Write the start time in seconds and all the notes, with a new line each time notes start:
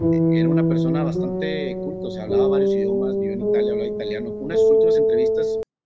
0.00 E3
1.13 F#3
2.28 G3
3.39 G#3
4.50 A3